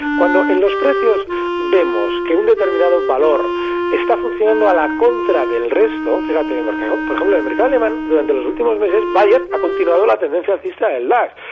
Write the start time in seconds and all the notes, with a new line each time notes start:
0.00 D4
0.62 G4
1.26 F4
2.53 G4
3.18 F4
4.42 D#4
5.04 F4
5.68 D#4
8.84 F4
9.47 G4